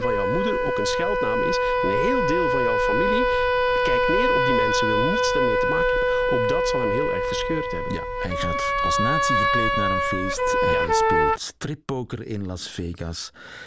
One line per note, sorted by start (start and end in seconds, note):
0.00 8.28 B4
8.29 10.35 C#5
10.37 10.88 B4
10.88 11.36 A4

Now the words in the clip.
van jouw moeder, ook een scheldnaam is. Een heel deel van jouw familie kijkt neer op die mensen, wil niets daarmee te maken hebben. Ook dat zal hem heel erg verscheurd hebben. Ja, hij gaat als nazi verkleed naar een feest. Hij speelt strippoker in Las Vegas.